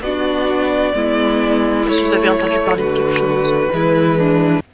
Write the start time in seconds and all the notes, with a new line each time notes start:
0.00 B3 D4 F#4 D5
0.93 G#3 B3 E4
1.88 A3 C#5
2.76 D3 F#4 B4
3.71 E3 G#3 E4
4.18 D4